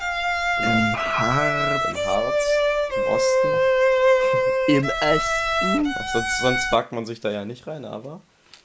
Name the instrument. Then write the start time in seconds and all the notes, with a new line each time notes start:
violin
0.00 F5
0.97 E5
1.95 D5
2.89 C5
4.83 E5
5.84 F#5